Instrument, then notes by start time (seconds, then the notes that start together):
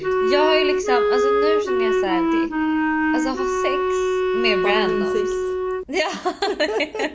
clarinet
0.00 F#4
0.82 G#4
1.64 F#4
2.06 E4
2.48 D#4
3.33 F#4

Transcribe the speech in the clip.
jag har ju liksom, alltså nu känner jag så här, det, alltså ha sex med en randoms. insikt? Ja.